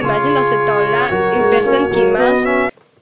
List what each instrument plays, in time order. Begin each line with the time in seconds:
0.00 tuba C#3, trombone F4, horn G#4, trumpet C#5
1.09 tuba F#3, trombone F#4, horn A#4
1.38 tuba G#3
1.62 tuba A#3, trombone C#4, horn F#4
1.91 tuba F#3, trombone A#3
2.17 trombone B3, tuba B3, trumpet D#5
2.43 trombone C#4, trumpet E5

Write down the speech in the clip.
Imagine dans ce temps-là une personne qui marche